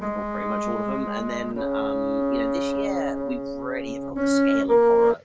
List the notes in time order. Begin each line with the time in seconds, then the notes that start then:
0.00 G#3
1.54 C#3
4.14 C#4
4.68 A#3